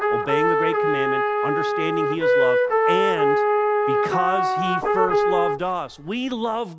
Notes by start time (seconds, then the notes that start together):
0.00 G#4
0.27 A4
0.73 G#4
2.20 B4
2.69 A4
3.16 G#4
4.10 F#4
4.85 G#4
4.96 A4
5.10 G#4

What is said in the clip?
obeying the great commandment, understanding He is love, and because he first loved us. We love